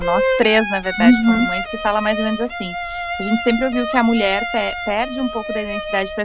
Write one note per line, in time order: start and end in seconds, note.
0.01 0.42 C5
0.42 0.83 G#5
0.83 1.23 F#5
1.23 1.65 F5
1.65 2.48 D#5
2.49 3.72 F5
3.72 3.93 D#5
3.93 4.96 F5
4.98 6.22 D#5